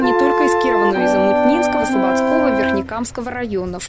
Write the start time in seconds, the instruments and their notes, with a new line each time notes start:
0.00 trombone F4, tuba F4, horn A4, trumpet A5
0.93 tuba B3, trombone D4, horn D5, trumpet G5
1.87 tuba C4, trombone E4, horn C5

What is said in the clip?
не только из Кирова, но и из Амутнинского, Слободского, Верхнекамского районов.